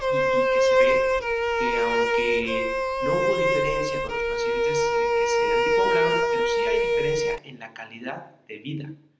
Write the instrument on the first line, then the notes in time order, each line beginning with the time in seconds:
violin
0.00 C5
1.20 A#4
2.46 C5
4.08 A#4